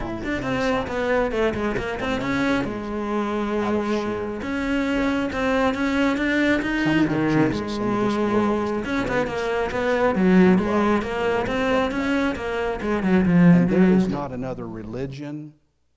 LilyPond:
\new Staff \with { instrumentName = "cello" } { \time 4/4 \tempo 4 = 136 e'8 d'8 c'4 b4 a8 gis8 | ais8 c'8 cis'4 gis2~ | gis2 cis'2 | c'4 cis'4 d'4 dis'4 |
dis4 gis2. | cis'8 b8 ais4 b4 fis4 | gis4 ais4 c'4 cis'4 | ais4 gis8 fis8 f4 fis4 | }